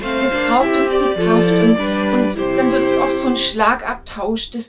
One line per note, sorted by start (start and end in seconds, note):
0.00 0.29 A3
0.00 0.31 C4
0.00 0.59 C5
0.00 0.60 F5
0.31 0.60 A#3
0.31 0.58 D4
0.58 1.15 C4
0.58 0.87 E4
0.58 1.17 G4
0.58 0.89 E5
0.90 1.18 G4
0.90 2.35 D5
1.15 1.73 F3
1.15 1.46 F4
1.15 1.75 A4
1.46 1.75 E4
1.76 2.35 G3
1.76 2.34 D4
1.76 2.35 B4
2.34 3.52 C3
2.34 3.51 E4
2.34 3.52 G4
2.34 3.53 C5